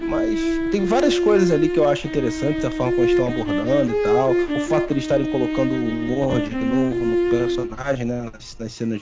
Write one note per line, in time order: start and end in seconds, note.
0.00 0.77 E4
0.77 1.99 F4
2.04 2.85 D#4
2.85 3.25 F4
3.28 3.46 D#4
3.46 3.65 D4
3.65 3.86 D#4
3.87 4.27 G#4
4.27 4.47 F4
4.47 4.67 D4
4.67 4.88 F4
4.88 6.28 D#4
6.28 6.48 D4
6.51 6.90 C4
6.90 7.72 F4